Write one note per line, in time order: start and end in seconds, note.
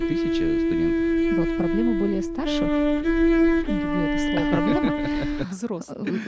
0.00 2.41 E4
2.44 3.04 D4
3.04 3.64 E4
3.66 5.44 D4